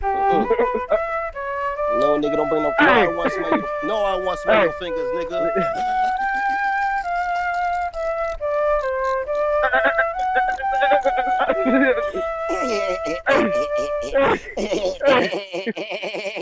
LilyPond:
\new Staff \with { instrumentName = "flute" } { \time 4/4 \tempo 4 = 136 g'4 b'4 e''4 cis''4 | d''4 e''4. d''4.~ | d''2. b'4 | e''4 fis''4 g''2 |
f''2 e''4 d''4 | c''4 d''4 e''4 fis''4 | g''4 fis''4 e''4 d''8 e''8~ | e''2 d''2 | }